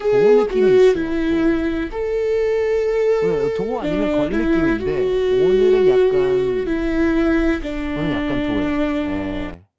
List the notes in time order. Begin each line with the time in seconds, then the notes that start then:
0.00 G#4
0.50 F#4
0.94 E4
1.91 A4
3.81 D4
4.32 E4
4.79 F#4
6.66 E4
7.62 D4